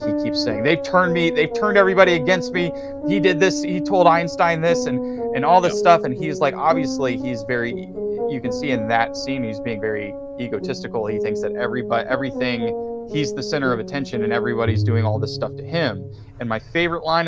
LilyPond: \new Staff \with { instrumentName = "tuba" } { \time 4/4 \tempo 4 = 119 d'4 cis'4 b4 ais4 | b4 cis'4 d'2~ | d'16 cis'4 b4 ais4 gis8.~ | gis16 fis4 c'4 cis'4 fis8 gis16~ |
gis16 ais8 b8 cis'2~ cis'8.~ | cis'4 fis4 gis2 | cis'8 b8 ais4 gis4 fis4 | gis4 gis,4 cis2 | }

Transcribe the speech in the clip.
he keeps saying they've turned me they've turned everybody against me. He did this he told Einstein this and and all this Yep. stuff. And he's like obviously he's very you can see in that scene he's being very egotistical. He thinks that everybody everything he's the center of attention and everybody's doing all this stuff to him and my favorite line